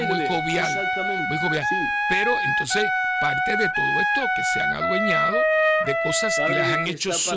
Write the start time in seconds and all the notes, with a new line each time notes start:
0.00 F#5
1.60 G#5
2.69 F#5
3.73 G#5
4.21 F#5
4.79 E5
5.31 D#5
5.85 E5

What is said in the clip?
muy jovial. Muy jovial. Pero entonces, parte de todo esto que se han adueñado de cosas y las han hecho suyas.